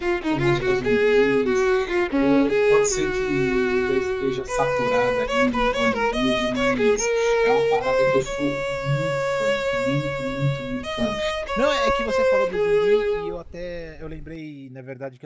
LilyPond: \new Staff \with { instrumentName = "violin" } { \time 4/4 \tempo 4 = 144 f'8 dis'8 f'8 fis'8 gis'4. fis'8~ | fis'8 f'8 cis'4 gis'4 fis'4~ | fis'2~ fis'8. b'4~ b'16~ | b'8. cis''8 b'8 cis''8 ais'8 dis''4 cis''16~ |
cis''16 gis'8 ais'2 c''4 cis''16~ | cis''1~ | cis''2 dis''4. cis''8~ | cis''4 c''4 gis'2 | }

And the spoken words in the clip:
Temática Sim. zumbi. É, pode ser que já esteja saturada aí em Hollywood, mas é uma parada que eu sou muito fã. Muito, muito, muito fã. Não, é que você falou do zumbi e eu até eu lembrei, na verdade, que